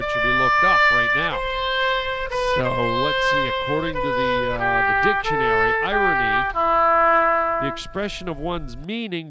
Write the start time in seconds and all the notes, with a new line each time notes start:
0.00 D5
1.31 C5
2.30 B4
2.64 C5
3.94 B4
4.59 G4
5.24 A4
5.91 G4
6.53 E4